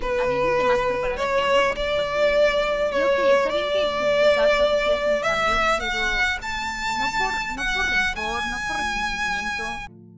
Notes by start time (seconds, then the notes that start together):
0.01 B4
1.17 C#5
1.76 D5
2.91 C#5
3.49 D5
5.22 E5
5.80 F#5
6.42 A5
7.57 F#5
8.15 G#5